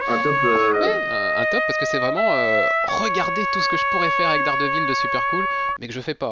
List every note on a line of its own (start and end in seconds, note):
0.00 0.72 C#5
0.73 2.16 D#5
2.16 2.88 E5
2.88 5.77 C#5